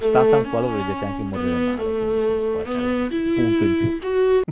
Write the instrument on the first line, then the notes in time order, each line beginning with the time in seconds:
viola
0.01 A3
0.44 C#4
1.34 B3
1.77 A3
2.65 B3
3.11 E4
4.02 F#4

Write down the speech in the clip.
Statham, qua lo vedete anche morire male, quindi insomma può essere un punto in più